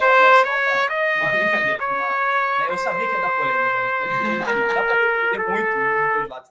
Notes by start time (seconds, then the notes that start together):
0.00 C5
0.44 C#5
0.89 D#5
1.79 C#5
2.69 C5
4.46 A#4
5.37 A4